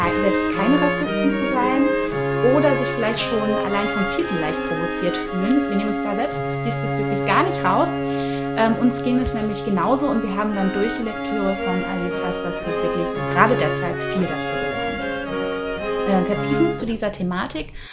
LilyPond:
<<
  \new Staff \with { instrumentName = "violin" } { \time 4/4 \tempo 4 = 114 c''4 cis''4 dis''8 cis''8 c''4 | cis''2 dis''4 f''4 | gis''4. fis''8 f''2~ | f''1~ |
f''1 | fis''4 f''2 dis''4~ | dis''4 cis''4. dis''8 f''4~ | f''4 dis''2 f''4 | }
  \new Staff \with { instrumentName = "clarinet" } { \time 4/4 gis'2 ais'4 gis'4~ | gis'1~ | gis'1~ | gis'1~ |
gis'1~ | gis'2 ais'2 | gis'2. cis''4~ | cis''8 c''8 ais'4 gis'2 | }
  \new Staff \with { instrumentName = "cello" } { \time 4/4 dis'4 f'4 dis'2 | f'2 c'4 cis'4 | dis'8 cis'8 dis'4 cis'2~ | cis'1~ |
cis'1 | dis'4 cis'2. | c'4 f'4. fis'8 gis'4 | cis'2 c'4 gis4 | }
  \new Staff \with { instrumentName = "double bass" } { \time 4/4 gis4 f4 g4 gis4 | cis2 gis4 cis'4 | c'2 cis'2 | cis1~ |
cis2. cis'4 | c'4 cis'4 ais4 fis4 | gis4 cis2 cis'8 c'8 | ais8 gis8 fis4 gis4 cis4 | }
>>